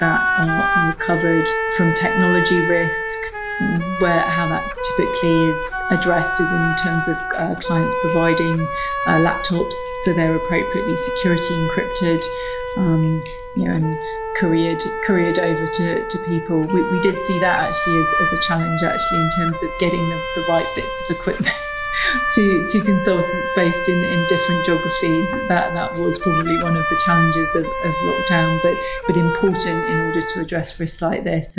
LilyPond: \new Staff \with { instrumentName = "oboe" } { \time 4/4 \tempo 4 = 63 fis'8 g'8 a'2~ a'8 gis'8 | cis''4 b'4 fis'2 | b'4 cis''4 b'2~ | b'2~ b'8 a'4.~ |
a'4. ais'8 c''8 d''4 e''8~ | e''8 c''2 d''4. | c''2.~ c''8 d''16 e''16 | d''4 c''4. ais'8 a'4 | }